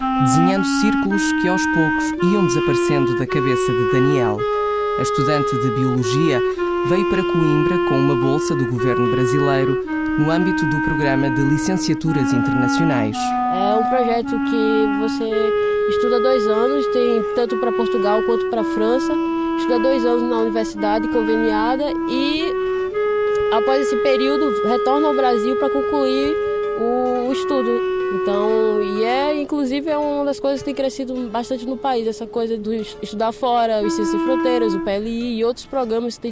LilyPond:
\new Staff \with { instrumentName = "clarinet" } { \time 4/4 \tempo 4 = 55 c'8 cis'8 dis'4 f'4 fis'4 | gis'4. fis'8 f'2 | fis'4 dis'2 cis'4 | b4 cis'4 gis'2 |
fis'4 e'2 dis'4 | e'8 fis'8 gis'2.~ | gis'4 fis'2 gis'4~ | gis'2. e'4 | }